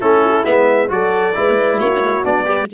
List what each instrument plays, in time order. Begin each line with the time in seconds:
0.00 tuba A3, trombone C#4, horn E4, trumpet A4
0.44 tuba G#3, trombone B3, trumpet E5
0.88 tuba F#3, trombone F#4, horn A4, trumpet D5
1.34 tuba G#3, trombone E4, horn B4
1.77 tuba A#3, horn F#4, trumpet C#5
2.23 tuba B3, trombone D4, trumpet D5
2.45 trombone G4, horn B4